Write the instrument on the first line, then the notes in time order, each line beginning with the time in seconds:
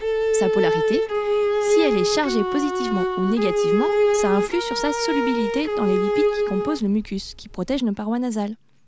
violin
0.00 A4
1.08 G#4
2.24 F#4
3.36 G#4
4.50 A#4
5.66 G#4